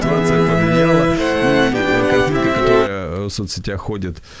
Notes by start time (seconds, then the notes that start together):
0.00 E3 B3 E5
0.06 G#4
0.58 E4 B4
1.16 A3 C5 F#5
1.71 B3 D4 G4 G5
2.02 F#5
2.30 C4 E4 E5
2.56 F#4 A4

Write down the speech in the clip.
ситуация повлияла. И э, картинка, которая э, в соцсетях ходит,